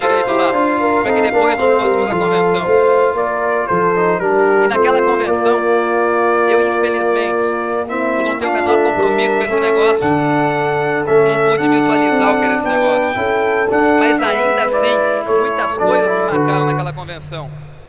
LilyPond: <<
  \new Staff \with { instrumentName = "trumpet" } { \time 4/4 \tempo 4 = 114 f''1~ | f''2 d''4 c''4 | ais'4 c''4 d''2~ | d''2. e''4 |
f''8 e''2~ e''8 fis''4~ | fis''4 e''4 fis''2 | g''2 fis''4 e''4 | d''4 cis''4 d''4 b'4 | }
  \new Staff \with { instrumentName = "horn" } { \time 4/4 c''4. ais'8 a'8 ais'8 c''8 ais'8 | a'4 c''4 ais'4 a'4 | g'4 f'2.~ | f'2. e'4 |
f'4 ais'4 a'2~ | a'1 | b'4 a'2 b'4~ | b'4 a'2. | }
  \new Staff \with { instrumentName = "trombone" } { \time 4/4 a'8 g'8 f'4 dis'8 d'8 c'4 | f'2.~ f'8 dis'8 | d'4 c'4 ais2~ | ais2. c'4 |
d'2 cis'4 d'4~ | d'4 cis'4 d'2~ | d'4 e'4 d'4 b4 | e'2 d'8 e'8 fis'4 | }
  \new Staff \with { instrumentName = "tuba" } { \time 4/4 f'8 e'8 d'4 c'8 ais8 a8 g8 | f4 a4 ais4 f4 | g4 a4 ais2~ | ais1~ |
ais8 a8 g4 a4 d4~ | d4 a4 d'4 c'4 | b4 cis'4 d'4 gis4~ | gis4 a4 fis4 d4 | }
>>